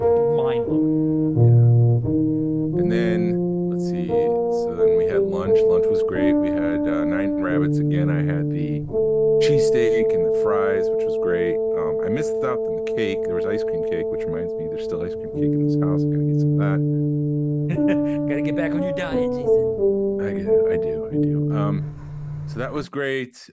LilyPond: \new Staff \with { instrumentName = "tuba" } { \time 4/4 \tempo 4 = 88 ais4 dis4 ais,4 dis4 | f2 ais4 a8 g8 | a4 d'2 d4~ | d4 a2.~ |
a1~ | a2~ a8 d4.~ | d2 d'4. cis'8 | b8 a8 g4 a4 d4 | }